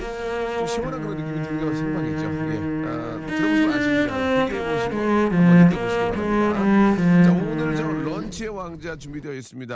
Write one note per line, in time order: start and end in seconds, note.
0.00 0.82 A#3
0.83 3.28 D#3
3.28 3.69 D#4
3.69 4.09 D4
4.09 4.50 C4
4.51 4.90 A#3
4.90 5.31 G#3
5.31 5.71 F3
5.71 6.12 A#3
6.15 6.55 G#3
6.55 6.96 G3
6.97 7.38 F3
7.38 8.20 D#3